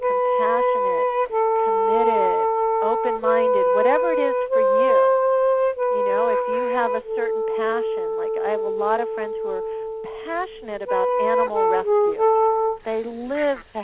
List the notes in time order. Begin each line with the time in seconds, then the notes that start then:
0.00 B4
1.29 A4
3.21 B4
4.49 C5
5.75 B4
7.02 A4
10.85 B4
11.51 A4
11.82 G#4
12.15 A4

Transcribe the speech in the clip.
compassionate, committed, open-minded, whatever it is for you. You know, if you mm-hmm. have a certain passion, like I have a lot of friends who are passionate about animal rescue. They live to